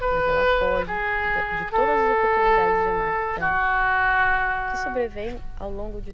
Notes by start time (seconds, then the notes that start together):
0.00 B4
0.87 G#4
1.72 A4
3.40 F#4